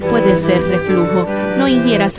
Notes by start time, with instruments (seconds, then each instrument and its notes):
0.00 cello E3, horn G3, violin B3, clarinet E4
0.41 horn B3, violin E4, clarinet G4
0.62 violin G4
0.84 cello D3, horn D4, clarinet A4
1.06 violin F#4
1.25 cello G3, violin G4, clarinet B4
1.48 cello F#3
1.68 cello E3, horn E4, clarinet C5